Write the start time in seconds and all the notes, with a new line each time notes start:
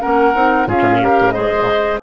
0.00 A#3 C#4 A#4 F#5
0.34 C4 D#4
0.66 C#4 F4 G#4 F5
1.00 G4 A#4
1.31 G#3 G#4 C5 D#5